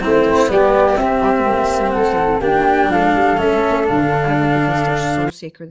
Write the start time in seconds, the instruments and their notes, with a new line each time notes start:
0.00 tuba A3, cello C4, flute E4 C5
0.46 tuba G3, cello B3, flute G4 D5
0.96 tuba C4, cello C4, flute E5
1.45 tuba A#3
1.90 flute A4 F#5
1.96 tuba A3
2.40 tuba A#3, cello D4, flute G4 G5
2.89 tuba F3, flute A4 F5
3.15 tuba G3
3.37 tuba A3, cello C#4, flute E5
3.84 tuba D3, cello D4, flute F5